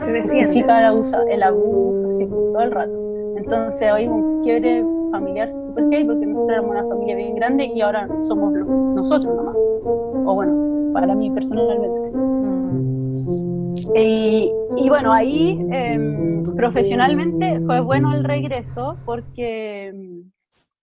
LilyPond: \new Staff \with { instrumentName = "tuba" } { \time 4/4 \tempo 4 = 104 dis'8 d'8 c'4 ais8 gis8 g4 | gis2 cis'4 dis'4 | e'4 cis'4 d'4 ais4~ | ais2 dis'8 d'8 c'4 |
ais8 a8 ais8 c'8 d'4 c'4 | ais4 c'4 c4 f4 | a4. b8 c'8 e8 f8 d8 | e8 f8 g8 f8 e4 c4 | }